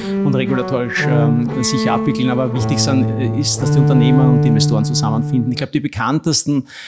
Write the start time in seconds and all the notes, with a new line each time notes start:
0.00 G3
0.49 F#3
0.99 D3
1.52 A3
2.57 A2
3.59 D3